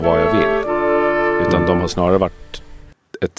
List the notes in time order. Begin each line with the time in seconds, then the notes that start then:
0.00 A3 A4 C#5 E5
0.34 G4
0.61 D3 F4 A4 D5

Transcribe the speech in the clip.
vad jag vill. Utan mm. de har snarare varit ett